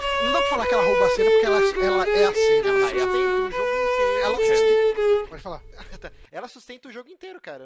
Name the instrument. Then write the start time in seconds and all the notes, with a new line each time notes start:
violin
0.00 C#5
0.61 B4
1.17 A4
1.45 G4
1.75 F#4
2.04 G#4
2.34 A4
2.63 G4
2.92 F#4
3.51 B4
4.36 A4
4.96 G#4